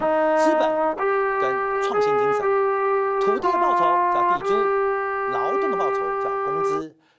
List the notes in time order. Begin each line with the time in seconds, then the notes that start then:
0.00 D#4
0.98 G4
1.93 G#4
2.42 G4
3.42 F4
4.40 G4